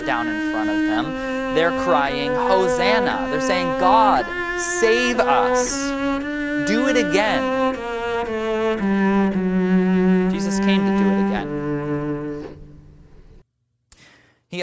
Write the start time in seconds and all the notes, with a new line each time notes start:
0.00 D#4
1.02 C4
2.07 B3
3.12 C4
4.17 F4
5.13 B3
5.69 C#4
6.21 D4
7.24 C4
7.74 A#3
8.26 A3
8.79 G3
9.33 F#3
10.33 G3
11.38 D3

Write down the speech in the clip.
down in front of them, they're crying, Hosanna. They're saying, God, save us. Do it again. Jesus came to do it again. He